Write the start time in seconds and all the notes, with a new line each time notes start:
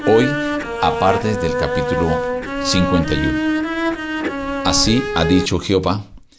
0.00 D4
0.63 A#3
1.21 B3
2.45 C#4
3.03 D#4
3.63 E4
3.94 D#4
4.27 C#4
4.86 G#4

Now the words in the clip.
Hoy, aparte del capítulo 51. Así ha dicho Jehová,